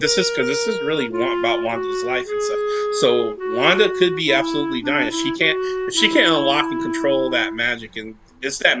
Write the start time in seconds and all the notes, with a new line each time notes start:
0.00 A#4
1.10 F4
1.71 F#4
2.25 G#4
3.36 F#4
4.25 E4
4.80 D4
5.09 E4
5.38 F#4
5.93 E4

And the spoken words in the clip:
this is because this is really about Wanda's life and stuff. So Wanda could be absolutely dying if she can't if she can't unlock and control that magic, and it's that